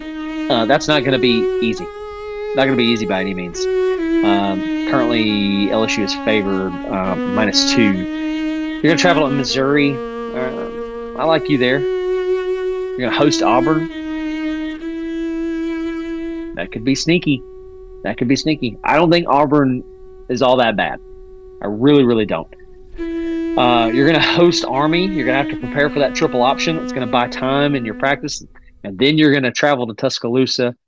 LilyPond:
\new Staff \with { instrumentName = "viola" } { \time 4/4 \tempo 4 = 68 dis'4 fis'4 gis'2 | fis'8 e'8 dis'4 cis'2 | b8 cis'8 dis'4 cis'8 b16 ais4~ ais16~ | ais8. fis'2 e'4 dis'16~ |
dis'8. e'2 fis'4~ fis'16~ | fis'1~ | fis'2 e'2 | dis'4 b2. | }